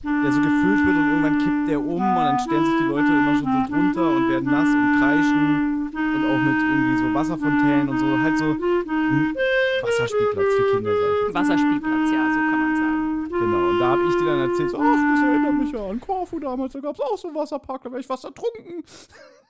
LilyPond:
\new Staff \with { instrumentName = "clarinet" } { \time 4/4 \tempo 4 = 122 d'1 | b4 e'4 d'4 c'8 d'8 | e'4 d'2. | dis'2. d'4 |
dis'4. f'8 dis'4 c''4 | ais'8 gis'8 g'4 gis'4 d'4 | dis'2. f'4~ | f'2 d'2 | }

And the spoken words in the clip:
der so gefüllt wird und irgendwann kippt der um und dann stellen sich die Leute immer schon so drunter und werden nass und kreischen und auch mit irgendwie so Wasserfontänen und so, halt so ein Wasserspielplatz für Kinder, sage ich jetzt. Wasserspielplatz, ja, so kann man sagen. Genau, und da habe ich dir dann erzählt, so, ach, das erinnert mich ja an Korfu damals, da gab es auch so einen Wasserpark, da wäre ich was ertrunken.